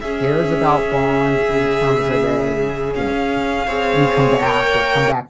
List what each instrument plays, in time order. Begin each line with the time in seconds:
0.00 cello C#4, viola C#4, violin G#4 E5
1.48 cello C#3
2.95 cello C#4, violin F5
3.66 cello C4, viola G#4, violin C#5
4.40 cello A#3, viola A#4, violin G5